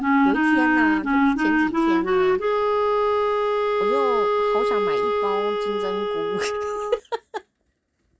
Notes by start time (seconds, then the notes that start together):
0.00 C#4
0.33 D#4
1.02 C#4
1.35 D#4
1.70 E4
2.03 F#4
2.38 G#4